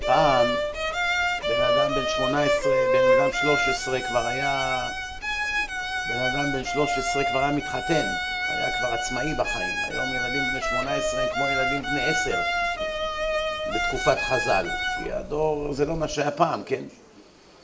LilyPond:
\new Staff \with { instrumentName = "violin" } { \time 4/4 \tempo 4 = 127 d''4. dis''8 f''4 d''4 | dis''4 d''8 c''4. f''4 | fis''2. gis''4 | fis''2 f''2 |
fis''1 | gis''4 fis''4. e''8 dis''4 | f''4 fis''4 f''4 dis''4~ | dis''4 f''8 fis''8 gis''4 fis''4 | }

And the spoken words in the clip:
פעם בן אדם בן שמונה עשרה, בן אדם שלוש עשרה כבר היה... בן אדם בן שלוש עשרה כבר היה מתחתן, היה כבר עצמאי בחיים. היום ילדים בני שמונה עשרה הם כמו ילדים בני עשר בתקופת חז"ל. כי הדור זה לא מה שהיה פעם, כן?